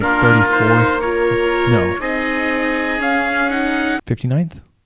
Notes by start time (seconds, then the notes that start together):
0.00 A#3 D4 F4 A#4
0.49 D#4 C5
1.00 F4 A#4 C#5
1.99 C4 D#4 G#4 D#5
2.98 C#4 F5
3.49 D#4 F#5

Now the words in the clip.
it's 34th. No. 59th?